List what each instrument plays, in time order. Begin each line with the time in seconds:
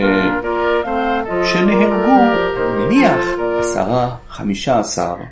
0.00 bassoon A#2, clarinet D4, oboe F4, flute A#4
0.41 bassoon A#3, clarinet F4, oboe A#4, flute D5
0.82 bassoon A3, clarinet C4, oboe C5, flute F5
1.24 bassoon F3, clarinet F4, oboe A4, flute D#5
1.65 bassoon A#3, oboe A#4, flute D5
1.89 bassoon A3
2.12 bassoon G3, clarinet G4
2.31 bassoon F3
2.55 bassoon D#3, flute C5
2.94 bassoon F3, clarinet F4, oboe A4
3.36 bassoon A#2, oboe A#4, flute D5